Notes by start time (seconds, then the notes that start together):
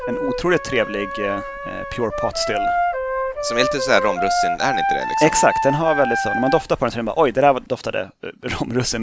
0.00 B4
0.44 C#5
2.10 D5
2.32 E5
2.52 F5
2.92 C5
3.35 D5
3.76 C5
4.15 F5
4.58 G5
4.98 A5
5.83 G5